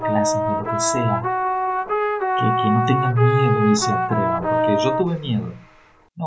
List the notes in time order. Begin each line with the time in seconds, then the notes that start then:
0.00 D#4
0.65 E4
1.23 F#4
1.89 G#4
2.20 F#4
3.16 G#4
3.80 F#4
4.10 E4
4.42 D#4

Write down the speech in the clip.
clases de lo que sea, que, que no tengan miedo y se atrevan, porque yo tuve miedo, no